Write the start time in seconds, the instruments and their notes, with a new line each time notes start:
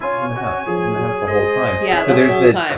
0.00 tuba C#4, trombone F4, horn C#5, trumpet G#5
0.35 trombone F#4
0.66 tuba F3, trombone G#4
0.96 tuba F#3
1.27 tuba G#3, horn C5, trumpet D#5
1.90 tuba C#4, horn C#5, trumpet E5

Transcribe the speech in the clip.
He's in the house. He's in the house the whole time. Yeah, So the there's the time.